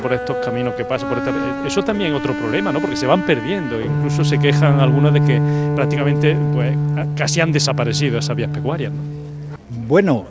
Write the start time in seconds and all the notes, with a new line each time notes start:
0.00 B3
0.94 C#4
1.91 D4
3.84 D3